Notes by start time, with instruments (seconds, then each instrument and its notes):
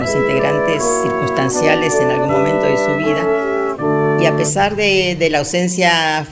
0.00 trombone E4, horn B4, trumpet E5
0.06 tuba G#3
0.38 trumpet D5
0.77 tuba A#3, horn F#4, trumpet C#5
1.50 tuba B3, trombone D4, trumpet D5
1.90 tuba A3
2.27 tuba G3, horn B4, trumpet E5
3.02 tuba A3, trombone C#4, horn A4
3.40 horn G4
3.77 tuba D3, trombone A3, horn F#4, trumpet D5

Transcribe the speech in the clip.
los integrantes circunstanciales en algún momento de su vida y a pesar de, la ausencia